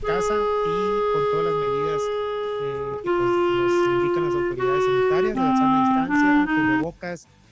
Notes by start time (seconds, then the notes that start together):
0.02 G#4
3.03 F4
4.56 F#4
5.33 C4
6.07 D4
6.45 D#4